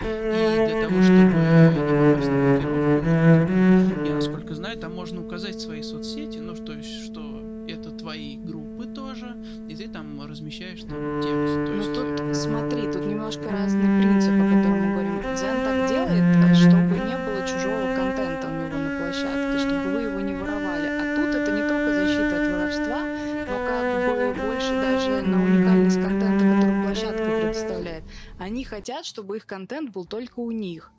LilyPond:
\new Staff \with { instrumentName = "cello" } { \time 4/4 \tempo 4 = 69 a4 fis8 e8 d8 cis8 d8 e8 | fis8 d8 a2.~ | a1~ | a8 d2. g8~ |
g4. c'4 f4 c'8~ | c'4. cis'2 d'8~ | d'2. b4 | c'4 fis4 g4 a4 | }